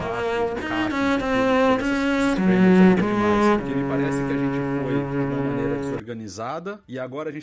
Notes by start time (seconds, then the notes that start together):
0.00 A#3
0.61 D#4
0.90 C#4
1.19 C4
1.80 C#4
2.37 F#3
3.00 G#3
3.59 C#3